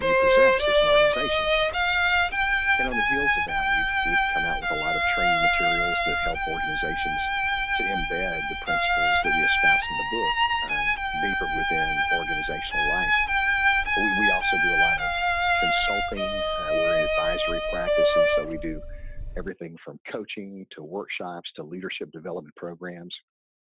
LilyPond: \new Staff \with { instrumentName = "violin" } { \time 4/4 \tempo 4 = 104 c''4 d''4 dis''4 f''4 | g''4 gis''4 g''2 | f''2. g''4~ | g''2. f''4 |
g''4 ais''4. gis''8 g''4~ | g''2 gis''4 g''4 | gis''4 g''4 f''2 | dis''2. d''4 | }